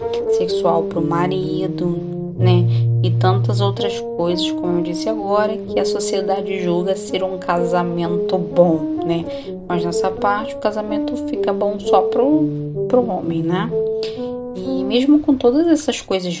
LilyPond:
\new Staff \with { instrumentName = "tuba" } { \time 4/4 \tempo 4 = 127 ais8 a8 g4 d4 dis4 | f4 ais,2. | ais4 dis'2 g4 | gis2. cis'4 |
ais4 gis4 cis'8 dis'8 f'8 cis'8 | fis8 gis8 a8 b8 cis'4 d'4 | g4 a4 d4 g8 fis8 | e4 a4 b4 c'4 | }